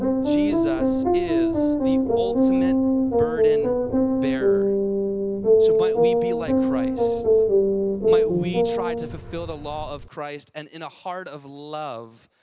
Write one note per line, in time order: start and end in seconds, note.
0.00 0.24 C4
0.24 0.50 D4
0.51 0.77 E4
0.78 1.04 C4
1.05 1.27 F4
1.27 1.53 E4
1.53 1.79 D4
1.79 2.05 C4
2.08 2.34 A#3
2.34 3.11 C4
3.11 3.36 A#3
3.36 3.62 A3
3.63 3.88 B3
3.91 4.39 C4
4.39 5.43 G3
5.43 5.94 A3
5.94 6.46 A#3
6.47 6.97 C4
6.97 7.23 A#3
7.24 7.48 A3
7.48 8.00 G3
8.02 8.28 A3
8.28 8.53 F3
8.53 9.05 A#3